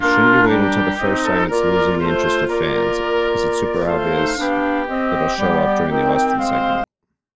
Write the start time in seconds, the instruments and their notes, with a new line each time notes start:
0.00 bassoon A#3, clarinet D4, oboe F4, flute A#4
0.48 bassoon G3, oboe G4
0.97 bassoon C4, clarinet D#4, flute D#5
1.23 oboe A4
1.47 bassoon A#3, clarinet F4, oboe A#4, flute D5
1.99 bassoon A3, oboe C5, flute C5
2.47 bassoon A#3, oboe A#4, flute D5
3.85 bassoon A3, oboe C5, flute F5
4.12 clarinet D#4
4.36 bassoon B3, clarinet D4, oboe G4
4.87 bassoon C4, clarinet C4, flute D#5
5.37 bassoon G3, clarinet B3, flute D5
5.87 bassoon D#3, clarinet C4, flute G5
6.36 bassoon G#3, oboe C5, flute F5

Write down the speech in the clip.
Shouldn't you wait until the first sign it's losing the interest of fans? Is it super obvious that it'll show up during the Austin segment?